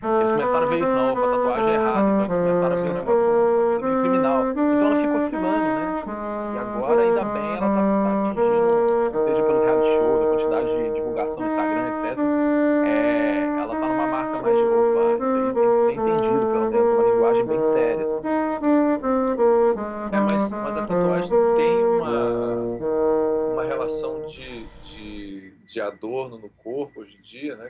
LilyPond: \new Staff \with { instrumentName = "bassoon" } { \time 4/4 \tempo 4 = 79 a8 b8 c'8 b8 a8 g8 f4 | ais4 c'4 d'4 dis'4 | gis4 ais8 gis8 g4 ais4 | dis2. dis'4 |
d'2 dis'4 ais4 | c'8 ais8 a4 ais4 dis4 | dis'8 d'8 c'8 ais8 gis8 g8 gis8 f8 | ais4 ais,4 dis2 | }